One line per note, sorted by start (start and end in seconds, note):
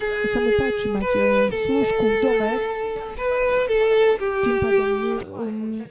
0.00 0.99 G#4
1.01 1.50 B4
1.50 3.15 A4
3.17 3.67 B4
3.67 4.18 A4
4.19 5.21 G4